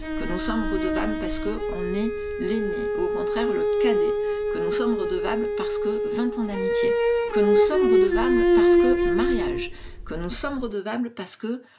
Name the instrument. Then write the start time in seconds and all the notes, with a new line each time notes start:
viola
0.00 D#4
1.57 G#4
6.52 A#4
7.30 G#4
7.71 F#4
8.09 F4